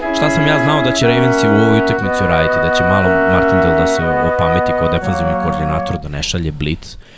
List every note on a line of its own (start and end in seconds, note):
0.00 1.00 C#4
0.00 1.00 E4
0.00 1.00 G#4
0.00 2.00 E5
1.00 2.00 A#3
1.00 1.99 C#4
1.00 6.01 F#4
1.99 2.99 B3
1.99 3.00 B3
1.99 3.00 D#5
2.99 4.00 A#3
2.99 3.99 C#4
2.99 4.00 E5
4.00 5.00 B3
4.00 5.00 D#5
5.00 6.01 F#3
5.00 6.03 A#3
5.00 6.00 C#5